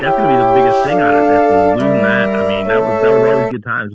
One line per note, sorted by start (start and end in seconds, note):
0.00 0.89 E4
0.00 0.89 G4
0.00 0.85 C#5
0.00 0.88 G5
0.85 1.78 D4
0.85 1.77 A4
0.85 2.61 D5
0.85 1.76 F5
1.77 2.65 G3
1.77 2.65 A#4
1.77 3.51 E5
2.62 3.51 A3
2.62 3.51 A4
2.62 3.50 C#5